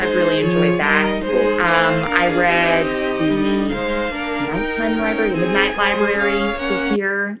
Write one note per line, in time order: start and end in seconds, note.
0.00 0.40 G#3
0.00 0.41 D#4
0.00 0.81 G#4
0.00 0.41 C5
0.41 0.79 F3
0.41 0.82 F4
0.41 0.82 C#5
0.79 1.20 G3
0.79 2.07 D#4
0.79 1.22 A#4
0.79 1.21 D#5
1.21 1.65 G#3
1.21 1.65 G#4
1.21 1.62 C5
1.65 2.06 A3
1.65 2.03 C5
1.65 2.46 F5
2.03 2.47 A#3
2.03 2.48 D4
2.03 2.23 A#4
2.26 2.45 G#4
2.45 3.28 C4
2.45 4.11 D#4
2.45 3.69 G4
2.45 3.69 D#5
3.28 3.70 G3
3.69 4.09 G#3
3.69 4.12 C5
3.69 4.51 F5
4.09 4.50 A#3
4.09 4.52 D4
4.09 5.34 A#4
4.51 4.92 D#4
4.51 5.73 D#4
4.51 5.34 G5
4.96 5.30 C#4
5.30 5.71 C4
5.30 5.75 G#4
5.30 6.16 G#5
5.73 6.15 G#3
5.73 6.55 G#4
5.73 6.18 C5
6.15 6.55 C#4
6.15 6.96 C#5
6.15 6.58 F5
6.55 6.96 A#3
6.55 6.96 C#4
6.55 6.96 F#5